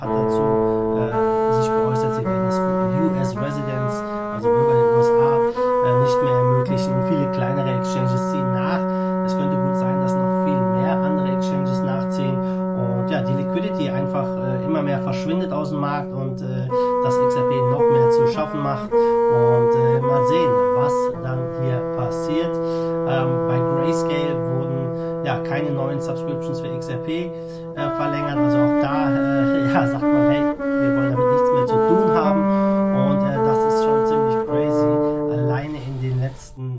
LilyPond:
\new Staff \with { instrumentName = "bassoon" } { \time 4/4 \tempo 4 = 54 a,4 a4 fis4 gis4 | ais4 b4 fis2~ | fis1~ | fis2. b4 |
ais8 gis8 ais4 b4 e4~ | e1~ | e4 e'8 d'8 cis'4 d'8 cis'8 | b8 a8 g4 a4 d4 | }